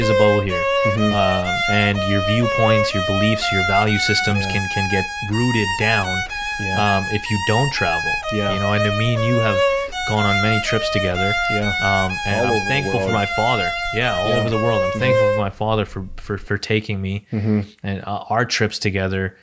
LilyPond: \new Staff \with { instrumentName = "violin" } { \time 4/4 \tempo 4 = 124 c''4 cis''4 dis''4 f''4 | dis''4 cis''4 dis''4 f''4 | fis''4 gis''2 ais''4 | gis''8 fis''8 gis''2 ais''4 |
gis''4 dis''2 cis''4~ | cis''8 fis''8 f''4 dis''4 f''4 | fis''4 gis''2 f''4~ | f''4 dis''4 cis''4 c''4 | }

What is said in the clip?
is a bubble here, um, and your viewpoints, your beliefs, your value systems Yeah. can can get rooted down Yeah. um, if you don't travel. Yeah. you know, and me and you have gone on many trips together. Yeah. um, and All I'm thankful for my father. Yeah, all Yeah. Mm-hmm. over the world. I'm thankful for my father for for for taking me and uh, our trips together